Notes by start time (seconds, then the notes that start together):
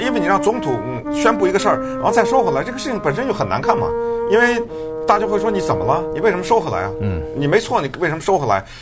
0.00 D4
0.50 D#4
1.03 D4
1.56 C4
2.06 A#3
2.59 G#3
3.62 A#3
4.68 D#3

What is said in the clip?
因为你让总统宣布一个事儿，然后再收回来，这个事情本身就很难看嘛。因为大家会说你怎么了？你为什么收回来啊？嗯，你没错，你为什么收回来？